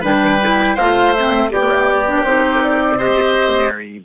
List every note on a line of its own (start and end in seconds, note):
0.00 0.77 G3
0.00 0.39 D4
0.00 0.74 B4
0.00 0.76 G5
0.41 0.78 E4
0.74 1.52 A3
0.74 1.16 F4
0.74 1.48 C5
0.74 1.13 F5
1.13 1.49 C4
1.13 1.50 E5
1.49 2.23 B3
1.49 2.05 G4
1.49 2.97 G4
1.49 2.24 D5
2.06 2.24 D4
2.23 3.71 C4
2.23 2.98 D#4
2.23 2.61 C5
2.62 2.98 D5
2.97 3.71 G4
2.97 3.71 C5
2.97 3.71 D#5